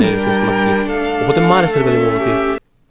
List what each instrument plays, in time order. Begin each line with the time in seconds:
0.00 cello G3, viola D4, violin A#4 G5
0.86 cello A3, violin A4 F5
1.73 viola C#4, violin E5
2.18 violin G4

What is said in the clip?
είναι συναισθηματική. Οπότε μ' άρεσε, ρε παιδί μου, ότι